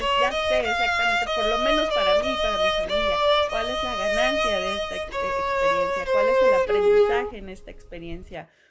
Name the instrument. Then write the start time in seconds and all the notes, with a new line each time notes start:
violin
0.00 C#5
0.30 D#5
0.64 F5
1.26 D#5
1.90 D5
2.22 D#5
2.88 D5
3.48 D#5
5.11 C#5
6.05 C5
6.66 G#4